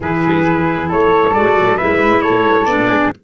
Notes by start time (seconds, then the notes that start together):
0.00 E3 E4 G#4 B4
0.88 A3 A4 C#5
1.33 G#3 F#4 D5
1.55 F#3
1.77 G#3 E4 B4 E5
2.21 A3 A4 C#5
2.65 B3 D4 D5
2.89 G#4